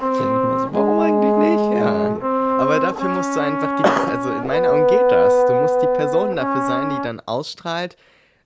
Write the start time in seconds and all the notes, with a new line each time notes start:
0.00 C4
0.71 G#3
2.20 C4
2.98 C#4
4.48 B3
6.36 C#4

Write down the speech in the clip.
Denke ich mir so, warum eigentlich nicht? Ja. Okay. Aber dafür musst du einfach die, also in meinen Augen geht das. Du musst die Person dafür sein, die dann ausstrahlt.